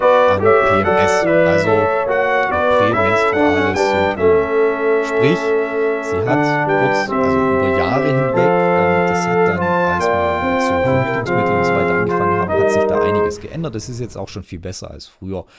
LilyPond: <<
  \new Staff \with { instrumentName = "trumpet" } { \time 4/4 \tempo 4 = 144 d''4 e''4 fis''4 e''4~ | e''4 fis''4 d''4 e''4 | fis''4 g''4 e''2~ | e''2. fis''4 |
g''4 e''2. | f''2. a''4 | g''2. f''4~ | f''4 c''4 dis''4 c''4 | }
  \new Staff \with { instrumentName = "horn" } { \time 4/4 b'4 cis''4 d''2 | cis''2 b'4 a'4~ | a'4 b'4 a'2~ | a'1 |
b'4 g'2 c''4~ | c''2 a'4 c''4 | d''4 c''4. ais'8 gis'4~ | gis'2 ais'4. gis'8 | }
  \new Staff \with { instrumentName = "trombone" } { \time 4/4 fis'4 g'4 a'4 b'4 | a'4 fis'2 e'4 | d'8 cis'8 d'4 cis'2~ | cis'2. d'4~ |
d'4 c'2 g'4 | a'2. f'4~ | f'2 e'4 c'4~ | c'4 f'4 dis'2 | }
  \new Staff \with { instrumentName = "tuba" } { \time 4/4 b4 a8 g8 fis4 e4 | a4 ais4 b4 cis'4 | d'4 g4 a2~ | a2. d4 |
g4 c'2. | f1 | ais4 c'4 c4 f4~ | f2 g4 gis4 | }
>>